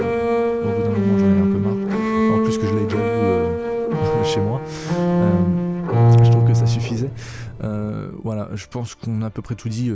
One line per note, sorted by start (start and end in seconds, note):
0.00 0.93 A#3
0.93 1.92 G3
1.93 2.92 A3
2.94 3.92 A#3
3.92 4.89 D#3
4.89 5.87 F3
5.91 6.89 A#2